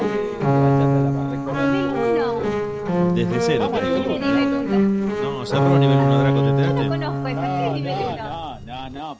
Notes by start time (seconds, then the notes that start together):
0.00 G#3
0.42 C#3
1.53 C#4
1.94 A#3
2.42 G#3
2.87 F3
3.31 A#3
3.77 C4
4.21 C#4
4.65 G3
5.07 G#3
5.53 C#3